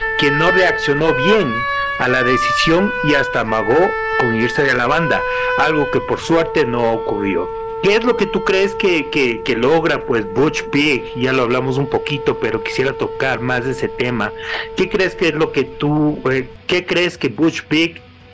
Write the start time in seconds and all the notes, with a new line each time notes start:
0.00 A4
1.03 B4
1.38 C#5
2.08 D5
2.76 B4
3.46 A4
4.83 B4
6.20 A4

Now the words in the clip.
que no reaccionó bien a la decisión y hasta amagó con irse de la banda, algo que por suerte no ocurrió. ¿Qué es lo que tú crees que, logra pues Butch Pig? Ya lo hablamos un poquito, pero quisiera tocar más de ese tema. ¿Qué crees que es lo que tú, eh, qué crees que Butch Pig